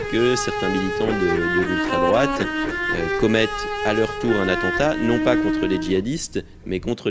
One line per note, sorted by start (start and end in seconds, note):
0.00 1.07 G#4
1.10 1.37 G4
1.37 1.64 F4
1.65 1.88 D#4
1.88 2.14 C4
2.14 2.41 C#4
2.43 2.69 D#4
2.70 2.97 F4
2.97 3.21 G4
3.21 4.28 G#4
4.28 4.82 F4
4.82 5.89 D#4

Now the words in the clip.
que certains militants de, l'ultra-droite euh, commettent à leur tour un attentat, non pas contre les djihadistes, mais contre